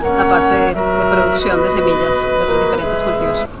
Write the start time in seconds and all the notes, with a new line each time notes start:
0.00 A#3 C#4 C#5 F#5
0.72 F#3 F#4 A#4 E5
1.39 B3 B4 D#5
2.46 A#3
2.78 G#3 G#4 E5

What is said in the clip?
la parte de, producción de semillas de los diferentes cultivos.